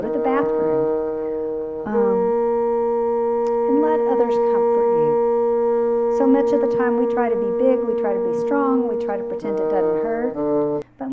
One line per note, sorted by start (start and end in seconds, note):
0.00 1.87 D#3
1.91 9.41 A#3
9.41 10.33 D#3
10.33 10.79 D3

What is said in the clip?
to the bathroom, um, and let others comfort you. So much of the time we try to be big, we try to be strong, we try to pretend it doesn't hurt, but